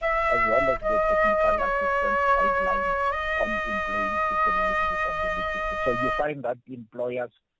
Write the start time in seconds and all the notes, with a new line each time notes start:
0.01 E5
0.81 D#5
1.58 C#5
3.11 D#5